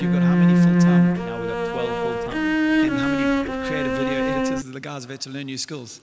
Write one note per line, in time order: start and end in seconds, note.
0.00 1.15 F3
1.15 2.31 A#3
2.31 2.87 D#4
2.87 3.45 C#4
3.47 4.62 C4